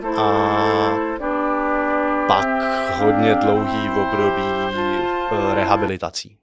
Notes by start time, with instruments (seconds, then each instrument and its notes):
0.00 bassoon A3, clarinet E4, oboe A4, flute C5
1.19 bassoon B3, clarinet D4, oboe G4, flute D5
2.37 clarinet C4, bassoon C4, flute E5
2.97 bassoon D4, flute F5
3.53 bassoon E4, oboe C5, flute G5
4.13 clarinet G4
4.72 bassoon F4, clarinet F4, flute A5
5.32 clarinet E4